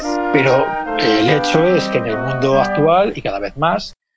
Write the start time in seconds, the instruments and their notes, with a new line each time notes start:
0.00 bassoon D4, clarinet F4, oboe A#4, flute F5
0.43 clarinet D#4, bassoon D#4, flute G5
0.84 bassoon A3, oboe C5, flute F5
1.25 bassoon B3, clarinet D4, oboe G4
1.67 clarinet G3, bassoon C4, flute D#5
2.07 bassoon C3, clarinet A3, oboe F#4
2.50 bassoon G3, clarinet B3, oboe G4, flute D5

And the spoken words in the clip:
Pero el hecho es que en el mundo actual y cada vez más,